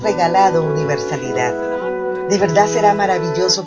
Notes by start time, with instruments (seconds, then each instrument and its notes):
0.00 tuba B3, trombone D4, horn F#4, trumpet B4
0.59 tuba A3, trombone C#4
1.19 tuba G#3, trombone B3, horn E4
1.78 tuba F#3, horn F#4
2.37 tuba E3, trombone E4, horn G#4
2.98 tuba F#3, horn A4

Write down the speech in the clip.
regalado universalidad. De verdad será maravilloso